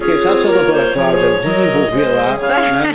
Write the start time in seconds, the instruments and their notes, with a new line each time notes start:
0.00 bassoon C#4, viola F4, clarinet G#4 C#5
0.26 bassoon C4
0.46 bassoon A#3, clarinet A#4
0.72 clarinet C5
0.95 bassoon F3, viola G#4, clarinet C#5
1.43 bassoon F#3, viola A#4, clarinet D#5
1.89 bassoon G#3, viola G#4, clarinet C5
2.37 bassoon C#3, clarinet C#5 F5